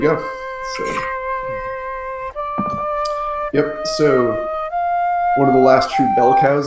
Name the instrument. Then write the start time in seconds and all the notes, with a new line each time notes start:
flute
0.00 C5
2.34 D5
3.52 D#5
4.69 F5
5.91 G5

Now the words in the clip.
go. So, yep. So, one of the last true bell cows